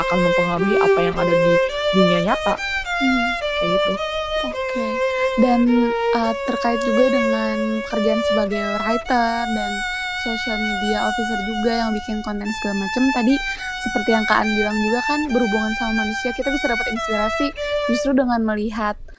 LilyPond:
\new Staff \with { instrumentName = "violin" } { \time 4/4 \tempo 4 = 106 c''4 g'4 c''4 d''4 | dis''8 g''8 f''4 d''4 dis''4 | c''2 ais'4 cis''4~ | cis''2 d''4 e''4 |
fis''1~ | fis''2 a''4. g''8 | fis''4. g''8 a''4 g''4~ | g''4 fis''4 e''4 d''4 | }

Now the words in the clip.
akan mempengaruhi apa yang ada di dunia nyata. Hmm. Kayak gitu. Oke. Dan uh, terkait juga dengan pekerjaan sebagai writer dan social media officer juga yang bikin konten segala macam. Tadi seperti yang Kak An bilang juga kan berhubungan sama manusia, kita bisa dapat inspirasi justru dengan melihat